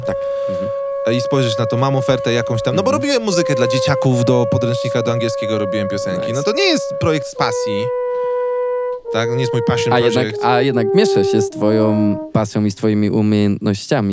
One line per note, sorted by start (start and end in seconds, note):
0.00 3.29 C#5
3.29 4.10 C5
4.10 7.35 C#5
7.35 9.00 B4
9.04 10.27 A#4
10.29 10.70 G#4
10.70 11.50 G4
11.50 12.32 D#4